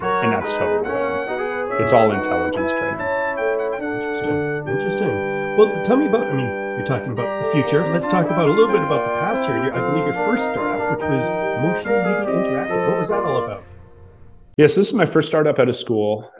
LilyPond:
<<
  \new Staff \with { instrumentName = "trumpet" } { \time 4/4 \tempo 4 = 142 cis''4 b'4 fis''2 | e''4 fis''4 gis''4 a''4 | g''8 fis''16 g''16 fis''2 g''4~ | g''1~ |
g''4 ais''2 a''8 g''8 | f''8 g''2~ g''8 f''4~ | f''2 g''2 | f''4 dis''2 d''4 | }
  \new Staff \with { instrumentName = "horn" } { \time 4/4 ais'4 gis'4 cis''4 fis'8 b'8 | cis''4 b'2 cis''4~ | cis''4 a'2 b'4~ | b'1~ |
b'4 d''2. | a'4 d''4 c''8 g'8 a'4 | ais'2.~ ais'8 c''8 | d''2 c''4 ais'4 | }
  \new Staff \with { instrumentName = "trombone" } { \time 4/4 fis'4 dis'4 cis'4 dis'16 gis'8.~ | gis'4 fis'4 e'2~ | e'4 d'2.~ | d'1~ |
d'4 g'2 f'8 e'8 | f'2 e'4 c'4 | d'8 dis'8 f'8 d'8 dis'2 | ais'8 gis'8 g'4 a'4 f'4 | }
  \new Staff \with { instrumentName = "tuba" } { \time 4/4 fis4 gis4 ais4 b4 | cis'4 dis'4 e'4 cis'4 | a4 d'4 d4 g4~ | g1~ |
g4. a8 ais8 c'8 d'4~ | d'8 c'8 ais4 c'4 f4 | ais8 c'8 d'8 ais8 dis8 f8 g8 gis8 | ais4 c'4 f4 ais4 | }
>>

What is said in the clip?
and that's totally gone. It's all intelligence trading. Interesting. Interesting. Well, tell me about, I mean, you're talking about the future. Let's talk about a little bit about the past here. And your, I believe your first startup, which was Motion Media Interactive. What was that all about? Yes, this is my first startup out of school.